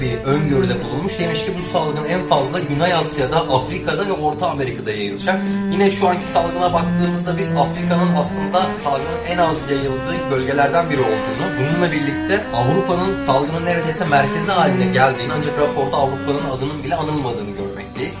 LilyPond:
\new Staff \with { instrumentName = "cello" } { \time 4/4 \tempo 4 = 116 a8 g8 fis8 d8 a4 d4~ | d1~ | d2 g2 | c'4 f4 e4 f4 |
g8 gis8 ais4 dis'8 cis'8 c'4 | ais4 c'4 d'4 dis'4 | c'4 cis'4 ais4 gis4 | fis4 b2 cis'4 | }